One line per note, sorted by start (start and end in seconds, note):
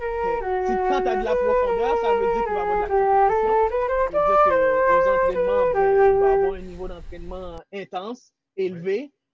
0.00 0.41 A#4
0.41 1.23 F#4
1.26 1.66 B4
1.66 2.45 A#4
2.45 2.86 G#4
2.89 3.28 G4
3.28 3.69 A4
3.70 3.88 B4
3.88 4.09 C5
4.13 4.50 D5
4.50 5.32 C5
5.33 5.73 B4
5.73 6.56 G4